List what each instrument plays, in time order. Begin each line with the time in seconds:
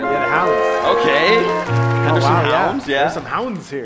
0.00 tuba C#4, trombone F4, horn G#4, trumpet F5
0.22 horn A#4
0.42 tuba A3, horn C5, trumpet D#5
0.84 tuba A#3, horn A#4, trumpet C#5
1.24 tuba F3, horn A4, trumpet C5
1.46 trombone D#4
1.63 tuba A#2, trombone C#4, horn F4, trumpet A#4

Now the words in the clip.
Yeah, the Hounds. Okay. Henderson oh, wow, Hounds, yeah. yeah. There's some Hounds here.